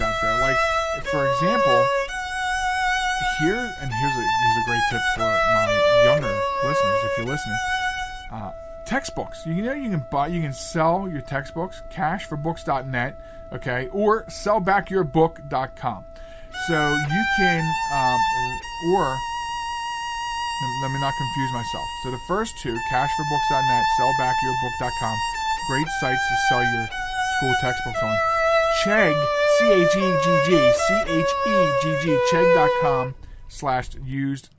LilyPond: \new Staff \with { instrumentName = "violin" } { \time 4/4 \tempo 4 = 58 e''4 cis''4 fis''4.~ fis''16 a''16~ | a''8 gis''16 fis''16 e''8 d''8 cis''4 fis''4 | e''1~ | e''1 |
fis''8 g''8 a''4 ais''2~ | ais''2 a''2 | ais''8 a''16 ais''16 g''4 fis''4 e''4 | d''4 cis''8 d''16 e''16 cis''4 b'4 | }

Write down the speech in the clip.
out there. Like, for example, here and here's a here's a great tip for my younger listeners. If you're listening, uh, textbooks. You know you can buy you can sell your textbooks cash for okay, or sellbackyourbook.com. So you can um, or let me not confuse myself. So the first two, cashforbooks.net, sellbackyourbook.com, great sites to sell your school textbooks on. Chegg, C H E G G, C H E G G, Chegg.com slash used